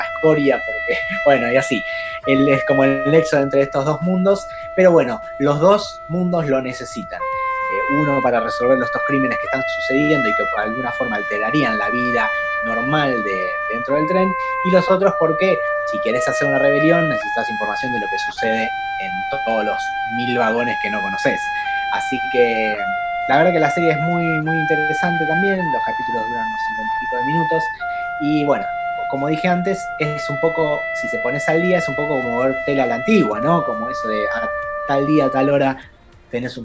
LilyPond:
\new Staff \with { instrumentName = "trumpet" } { \time 4/4 \tempo 4 = 54 e''2 dis''4 e''4~ | e''2~ e''8 c''4 d''8~ | d''8 e''4 d''2~ d''8~ | d''8 c''4 d''4 dis''4 gis''8~ |
gis''8 g''2 gis''4 g''8~ | g''8 f''4. g''4 a''4~ | a''4 f''2 e''4~ | e''2 d''2 | }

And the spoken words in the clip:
escoria porque, bueno, y así. Él es como el nexo entre estos dos mundos, pero bueno, los dos mundos lo necesitan. Eh, uno para resolver estos crímenes que están sucediendo y que de alguna forma alterarían la vida normal de, dentro del tren, y los otros porque si querés hacer una rebelión necesitas información de lo que sucede en todos los mil vagones que no conoces. Así que la verdad que la serie es muy, muy interesante también, los capítulos duran unos cincuenta y pico de minutos, y bueno, como dije antes, es un poco, si se pones al día, es un poco como ver tela a la antigua, ¿no? Como eso de a tal día, a tal hora tenés un